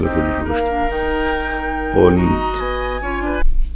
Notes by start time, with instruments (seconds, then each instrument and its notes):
0.00 bassoon C4, clarinet D#4, oboe G4, flute D#5
0.44 bassoon A#3, oboe A#4, flute F5
0.68 clarinet D4
0.88 bassoon D#3, clarinet D#4, flute G5
2.15 bassoon D#4, clarinet F#4, oboe D#5, flute A#5
2.58 bassoon B3, flute G#5
3.01 bassoon C#4, clarinet F4, oboe C#5
3.20 bassoon D4, oboe B4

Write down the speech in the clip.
mir völlig wurscht. Und